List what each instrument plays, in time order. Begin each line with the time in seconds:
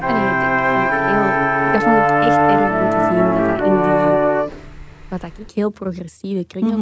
0.00 cello C3, trombone E4, trumpet C5, flute G5
0.89 cello C#3, trumpet A4
1.79 cello D3, trombone D4, flute F5
2.67 cello A2, flute E5
3.14 trombone C#4
3.37 trumpet G4
3.57 cello D3, trombone D4, trumpet F#4, flute D5